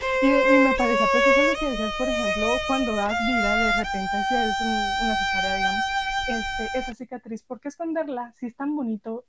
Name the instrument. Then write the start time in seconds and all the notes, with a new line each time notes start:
violin
0.01 C5
0.77 C#5
1.54 D#5
3.09 F5
3.83 G5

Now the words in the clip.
Y, y, me parece precioso lo que decías, por ejemplo, cuando das vida, de repente, si es un, una cesárea, digamos, este, esa cicatriz, ¿por qué esconderla si es tan bonito?